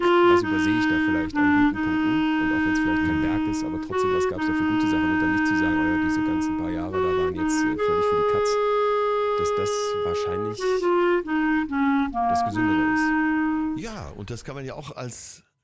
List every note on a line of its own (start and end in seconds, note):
0.00 0.42 F4
0.42 1.28 D#4
1.32 1.72 D4
1.72 3.88 D#4
3.89 4.32 F#4
4.35 6.89 D#4
6.89 7.32 F#4
7.33 7.75 D#4
7.75 10.56 G#4
10.58 10.79 F#4
10.79 11.22 F4
11.23 11.66 D#4
11.66 12.10 C#4
12.10 12.51 A#3
12.51 13.81 D#4